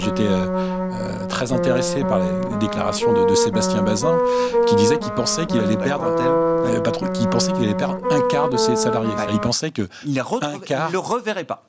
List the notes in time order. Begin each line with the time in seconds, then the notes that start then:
0.00 F#3
1.50 F3
2.00 F#3
2.50 G#3
2.99 A#3
3.51 F#3
4.00 B3
4.51 A#3
4.99 G#3
5.47 F#3
5.98 E3
7.00 F#3
8.01 B3
8.51 A3
9.01 G#3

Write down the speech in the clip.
J'étais euh, très intéressé par les, déclarations de, de, Sébastien Bazin, qui disait qu'il pensait qu'il allait perdre, euh, qui pensait qu'il allait perdre un quart de ses salariés. Il pensait que il un quart, le reverrait pas.